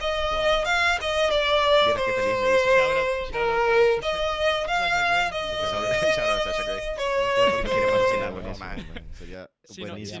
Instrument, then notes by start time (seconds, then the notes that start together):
violin
0.00 D#5
0.65 F5
1.01 D#5
1.30 D5
1.95 C5
3.32 A#4
4.02 D#5
4.67 F5
5.31 D#5
6.98 C#5
7.65 C5